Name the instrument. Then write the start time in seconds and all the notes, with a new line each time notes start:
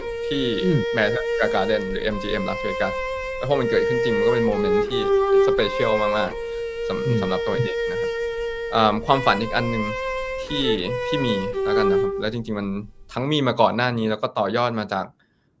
viola
0.00 A#4
2.11 C5
3.50 A#4
4.53 G#4
4.90 G4
5.58 C5
6.30 A#4
9.07 B4
9.42 C5
10.48 B4
10.62 A4
10.84 B4
11.53 G4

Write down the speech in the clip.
ที่อืมแม d ส s การ์เดนหรือ MGM ลาสเวกัส แล้วพอมันเกิดขึ้นจริงมันก็เป็นโมเมนต์ที่ special มาก สำสำหรับตัวเองนะครับความฝันอีกอันหนึ่งที่ที่มีแล้วกันนะครับ แล้วจริง ๆ มันทั้งมีมาก่อนหน้านี้ แล้วก็ต่อยอดมาจาก